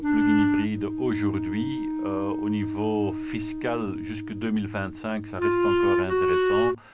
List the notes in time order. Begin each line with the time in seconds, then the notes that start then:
0.00 D4
0.66 D#4
5.38 F4
6.06 F#4